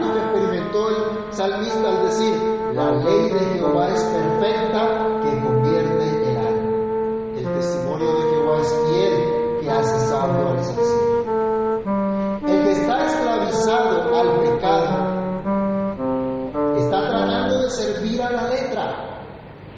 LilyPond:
\new Staff \with { instrumentName = "bassoon" } { \time 4/4 \tempo 4 = 109 a4 gis2 a4~ | a4 d8 e8 fis8 d8 a4~ | a1~ | a4. f4 ais4.~ |
ais4. a4 f4 ais8~ | ais8 a4 g4 d'4 dis'8~ | dis'8 a4 ais4 e8 fis4 | g4 c4 d4 g,4 | }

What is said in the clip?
lo que experimentó el salmista al decir, la ley de Jehová es perfecta que convierte el alma. El testimonio de Jehová es fiel que hace sabio al sencillo. El que está esclavizado al pecado está tratando de servir a la letra,